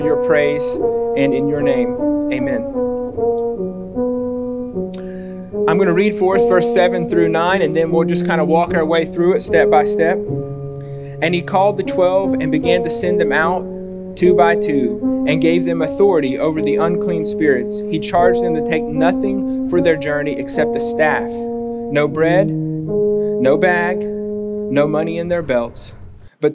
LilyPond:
\new Staff \with { instrumentName = "tuba" } { \time 4/4 \tempo 4 = 76 b4 ais4 b8 d'8 cis'8 b8 | ais8 fis8 b4 fis4 gis4 | ais4 gis8 fis8 f4 fis4 | gis4 cis2 cis'8 c'8 |
ais8 gis8 fis4 gis4 c'4 | cis'4 gis2 ais4 | c'4 cis'4 ais2 | dis4 gis2. | }